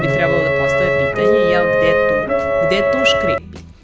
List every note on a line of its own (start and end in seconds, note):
0.00 1.14 C#3
0.00 3.38 G#4
0.00 1.14 C#5
0.00 1.13 E5
1.14 2.26 G#3
1.14 2.26 C5
1.14 2.27 D#5
2.26 3.38 C#4
2.26 3.38 C#5
2.26 3.38 E5